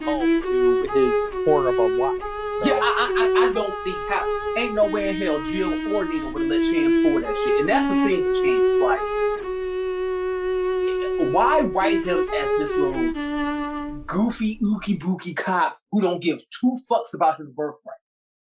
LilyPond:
\new Staff \with { instrumentName = "viola" } { \time 4/4 \tempo 4 = 137 dis'8 e'8 fis'4 gis'4 fis'4~ | fis'4 gis'2 fis'4 | gis'2. dis'4~ | dis'2~ dis'8 e'4.~ |
e'8 gis'4 cis'4 fis'4.~ | fis'8 gis'4 fis'2~ fis'8~ | fis'2. e'8 fis'8 | gis'4 fis'8 e'8 d'2 | }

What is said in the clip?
home to his whore of a wife. So. Yeah, I, I I don't see how. Ain't no way in hell Jill or Nina would have let Chance pour that shit. And that's the thing with Chance. Like, eh, why write him as this little goofy, ookie bookie cop who don't give two fucks about his birthright.